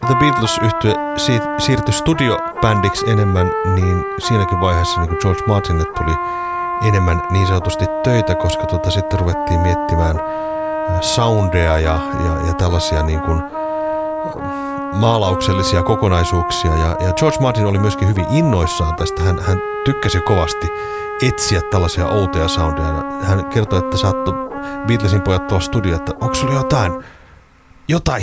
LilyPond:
\new Staff \with { instrumentName = "trombone" } { \time 4/4 \tempo 4 = 71 f'8 e'8 d'4. e'8 f'8 g'8 | a'8 g'8 f'4 g'4 f'4~ | f'4 dis'2 d'4 | dis'2 cis'4 dis'8 cis'8 |
dis'4 cis'4 c'4 f'4 | dis'4 cis'8 dis'8 f'8 g'8 gis'4~ | gis'2 cis'2 | c'4 cis'2 c'4 | }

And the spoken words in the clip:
The beatles yhtye siirtyi studiobändiksi enemmän, niin siinäkin vaiheessa niin kuin George Martinille tuli enemmän niin sanotusti töitä, koska tota, sitten ruvettiin miettimään soundeja ja, ja, ja tällaisia niin kuin, maalauksellisia kokonaisuuksia ja, ja George Martin oli myöskin hyvin innoissaan tästä. Hän, hän tykkäsi kovasti etsiä tällaisia outoja soundeja. Hän kertoi, että saattoi Beatlesin pojat tuolla studio, että onko sulla jotain, jotain